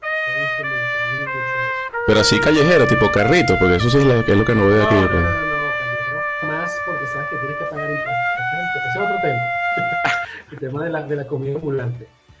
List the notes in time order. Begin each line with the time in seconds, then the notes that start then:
0.02 D#5
0.63 D5
1.26 C5
1.93 A#4
2.55 D5
3.17 F5
3.79 D5
7.75 D#5
8.05 F5
8.36 F#5
8.99 F5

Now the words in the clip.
He visto mucho, vi mucho de eso. Pero así callejero, tipo carrito, porque eso sí es, la- es lo que no veo No, aquí. no, pues. no, no, no, callejero más porque sabes que tienes que pagar impuestos. Ese es, el te- ese es otro tema. el tema de la, de la comida ambulante.